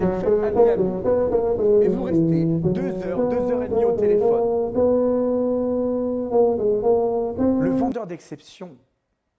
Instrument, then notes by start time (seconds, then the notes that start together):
tuba
0.00 F#3
0.24 G#3
0.55 A#3
0.77 F#3
1.04 B3
1.31 A#3
1.57 G#3
1.83 F#3
2.09 E3
2.63 F#3
3.15 B3
3.71 A#3
3.96 G#3
4.20 A#3
4.74 B3
6.31 A#3
6.58 G#3
6.82 A#3
7.38 C4